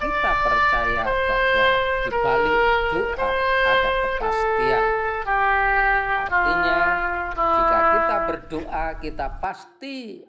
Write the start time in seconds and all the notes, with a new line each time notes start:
0.00 D5
1.05 C5
2.11 A#4
3.17 C5
4.21 A4
5.25 G4
6.30 F4
7.35 E4